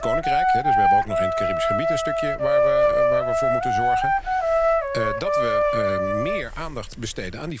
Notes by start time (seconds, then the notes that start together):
0.00 E5
0.21 F#5
0.63 G5
1.08 E5
2.38 D5
3.19 E5
3.60 F#5
4.00 G5
4.24 F#5
4.40 E5
4.81 C#5
5.23 D5